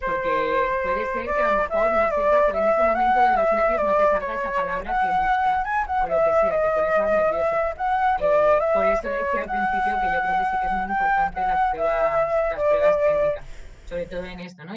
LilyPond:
\new Staff \with { instrumentName = "flute" } { \time 4/4 \tempo 4 = 143 c''2. d''4 | e''4 d''4 e''4 fis''4 | e''4 d''4 cis''4. fis''8~ | fis''4. gis''8 fis''8 e''4 dis''8~ |
dis''4. e''4 fis''4 d''8~ | d''8 e''4 cis''4 fis''4.~ | fis''2 g''4 fis''4 | e''2 d''2 | }